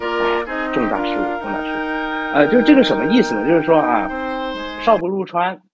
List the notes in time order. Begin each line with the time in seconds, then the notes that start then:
0.00 A#3 F4 A#4 D5
0.45 C4 D#4 G#4 D#5
0.70 G4
0.92 D4 F4 A#4 F5
1.39 D#4 G5
2.36 D#3
3.65 D#4
4.08 C4 C5
4.54 G#3 G#5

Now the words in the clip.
哎，重大失误，重大失误。呃，就是这个什么意思呢？就是说啊，少不入川。